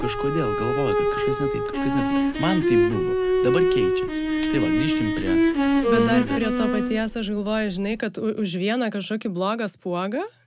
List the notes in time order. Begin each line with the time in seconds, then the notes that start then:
0.00 G#4
1.73 C#4
2.35 D#4
2.62 F4
2.92 F#4
4.08 D#4
5.26 E4
5.54 C#4
5.83 A#3
6.10 B3
6.28 C#4
6.40 B3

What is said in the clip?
Kažkodėl galvoja, kad kažkas ne taip, kažkas ne taip. Man tai buvo. Dabar keičiasi. Tai va, grįžkim prie... Bet dar asmenybės. prie to paties aš galvoju, žinai, kad už vieną kažkokį blogą spuogą